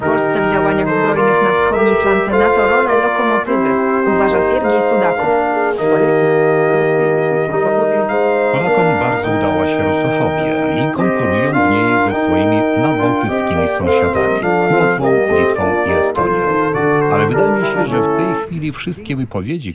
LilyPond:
<<
  \new Staff \with { instrumentName = "trumpet" } { \time 4/4 \tempo 4 = 104 ais'4. c''8 d''4 e''4 | f''4 d''4 c''2 | f''2 dis''2~ | dis''2 f''2 |
g''2. dis''4 | f''4 g''2. | f''8 dis''8 f''4 dis''4 d''4 | c''4 d''8 c''8 ais'4 a'4 | }
  \new Staff \with { instrumentName = "horn" } { \time 4/4 g'4. a'8 ais'2 | c''4 ais'4 g'2 | c''4 ais'8 gis'8 g'2~ | g'4 ais'4 c''4 ais'4~ |
ais'2. c''4 | ais'2. dis''8 d''8 | c''8 ais'8 a'4 g'4 f'8 g'8 | a'2~ a'8 g'16 f'16 e'4 | }
  \new Staff \with { instrumentName = "trombone" } { \time 4/4 dis'2 f'4 g'4 | f'2 e'4 dis'4~ | dis'4 d'4 ais2~ | ais4 dis'2 d'4 |
dis'2. g'4 | f'4 dis'4. f'8 g'4 | c'4 d'8 c'8 ais8 c'8 d'8 dis'8 | f'4 fis'4 d'8 e'16 d'16 cis'4 | }
  \new Staff \with { instrumentName = "tuba" } { \time 4/4 dis2 ais4 a8 g8 | a4 ais4 c'4. ais8 | gis4 ais4 dis2~ | dis4 g4 gis4 ais4 |
dis2 dis'4 c'4 | d'4 dis'4. d'8 c'8 ais8 | a8 g8 f4 g8 a8 ais4 | f8 dis8 d4 g4 a4 | }
>>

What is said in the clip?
Polsce w działaniach zbrojnych na wschodniej flance NATO rolę lokomotywy, uważa Siergiej Sudakow. Polakom bardzo udała się rusofobia i konkurują w niej ze swoimi nadbałtyckimi sąsiadami Łotwą, Litwą i Estonią. Ale wydaje mi się, że w tej chwili wszystkie wypowiedzi,